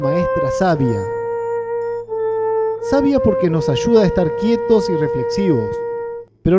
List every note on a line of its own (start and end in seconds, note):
0.00 0.67 C5
0.70 2.08 A#4
2.08 2.77 A4
2.77 3.12 A#4
3.13 3.48 C5
3.48 6.27 A#4